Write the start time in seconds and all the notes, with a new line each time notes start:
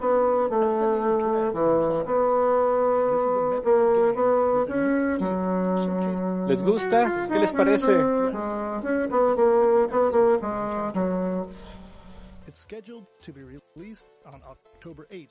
0.00 B3
0.49 A3
1.53 E3
2.05 B3
3.64 A#3
4.14 B3
4.68 C#4
5.19 F#3
6.75 F#4
7.02 F4
7.29 D#4
7.52 C#4
7.80 C4
8.32 G#3
8.82 C#4
9.10 B3
9.35 A#3
9.91 B3
10.11 A#3
10.41 G#3
10.94 F#3